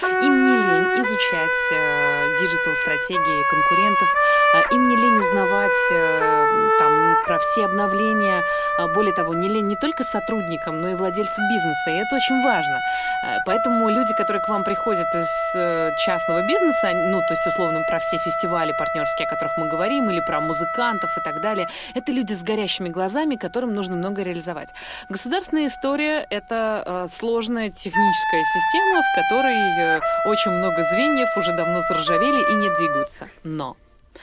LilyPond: \new Staff \with { instrumentName = "trumpet" } { \time 4/4 \tempo 4 = 58 fis'4 b'2 cis''4 | d''8 cis''8 b'4 a'4 d''4~ | d''4 e''2 fis''4~ | fis''4 e''2.~ |
e''1~ | e''4 fis''2.~ | fis''2. a''4 | g''4 e''2 d''4 | }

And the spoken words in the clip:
Им не лень изучать э, диджитал-стратегии конкурентов, э, им не лень узнавать э, там, про все обновления. А, более того, не лень не только сотрудникам, но и владельцу бизнеса. И это очень важно. Поэтому люди, которые к вам приходят из частного бизнеса, ну, то есть, условно, про все фестивали партнерские, о которых мы говорим, или про музыкантов и так далее. Это люди с горящими глазами, которым нужно много реализовать. Государственная история— это э, сложная техническая система, в которой э, очень много звеньев уже давно заржавели и не двигаются. Но